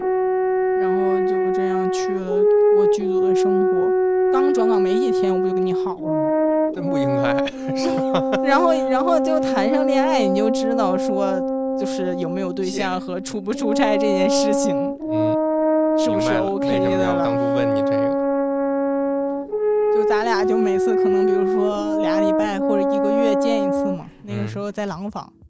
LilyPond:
\new Staff \with { instrumentName = "horn" } { \time 4/4 \tempo 4 = 80 fis'2. gis'4 | fis'1 | dis'4 cis'4 c'2~ | c'1~ |
c'2 cis'2 | dis'2 cis'2~ | cis'2 gis'4 fis'4~ | fis'4 dis'4 cis'2 | }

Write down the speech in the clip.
然后就这样去了过剧组的生活。刚转岗没几天，我不就跟你好了吗？真不应该。然后，然后就谈上恋爱，你就知道说，就是有没有对象和出不出差这件事情嗯，是不是 OK 的了。要当初问你这个？就咱俩就每次可能比如说俩礼拜或者一个月见一次嘛，那个时候在廊坊，